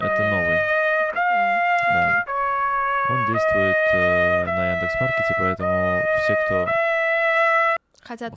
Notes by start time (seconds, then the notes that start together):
0.00 D#5
1.15 F5
2.26 C#5
3.33 D#5
4.46 E5
5.60 D#5
6.66 E5